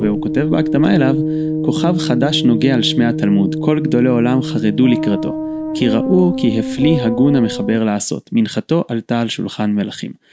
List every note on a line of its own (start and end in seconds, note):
0.00 4.82 D#3
4.82 5.79 D#4
5.80 6.77 C4
6.80 7.76 B3